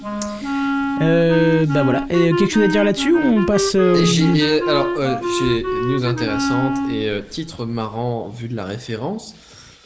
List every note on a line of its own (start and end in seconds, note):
0.00 0.41 G#3
0.41 1.24 C#4
1.26 1.65 D#4
1.65 2.06 C#4
2.11 2.28 F#4
2.28 2.49 F4
2.50 2.91 D#4
2.95 3.10 C#4
3.10 3.31 D#4
3.33 3.51 F4
3.51 3.71 G4
3.74 4.15 G#4
4.15 4.36 C#4
4.36 4.57 D#4
4.58 4.99 F4
5.01 5.20 A#3
5.20 5.60 F4
5.60 6.01 F#4
6.03 6.13 F4
6.14 6.24 D#4
6.24 7.08 C#4